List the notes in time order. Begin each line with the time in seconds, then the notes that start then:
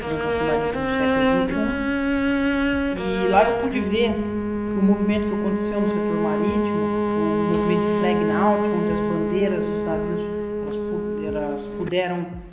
0.00 A#3
0.74 C4
1.51 C#4
2.97 A#3
3.72 G#3